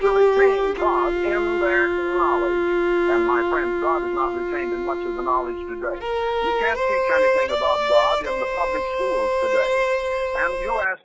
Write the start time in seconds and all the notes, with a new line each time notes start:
0.00 G4
0.76 F4
6.00 A#4
6.75 C5
7.48 D5
8.24 C5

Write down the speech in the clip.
to retain God in their knowledge. And my friends, God is not retained in much of the knowledge today. You can't teach anything about God in the public schools today. And you ask